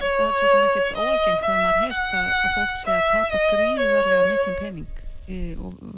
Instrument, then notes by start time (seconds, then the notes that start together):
violin
0.00 C#5
0.94 D#5
1.42 E5
1.90 F#5
2.86 E5
3.30 D#5
3.76 C#5